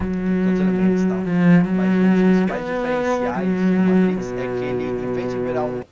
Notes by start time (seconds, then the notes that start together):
0.00 F#3
1.25 F3
1.64 F#3
2.50 B3
3.34 F#3
4.16 B2